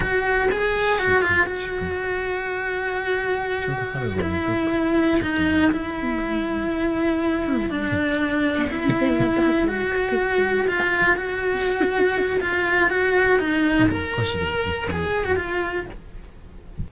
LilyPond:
\new Staff \with { instrumentName = "cello" } { \time 4/4 \tempo 4 = 121 fis'4 gis'4 fis'8 f'8 fis'4~ | fis'1~ | fis'8 e'2 dis'4 e'8~ | e'2.~ e'8 d'8~ |
d'4. e'2 fis'8~ | fis'4. f'4 fis'4.~ | fis'4 f'4 fis'4 dis'4 | ais'2 gis'8. fis'16 f'4 | }